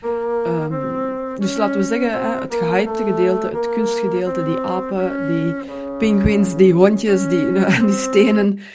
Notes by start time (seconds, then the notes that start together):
0.02 A#3
0.70 C4
1.39 C#4
2.12 C4
2.50 A#3
2.84 A3
3.52 A#3
4.24 C4
4.95 C#4
5.66 C#3
7.05 C#4
7.79 C4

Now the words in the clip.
Um, dus laten we zeggen, hè, het gehypte gedeelte, het kunstgedeelte, die apen, die pinguïns, die hondjes, die, die stenen,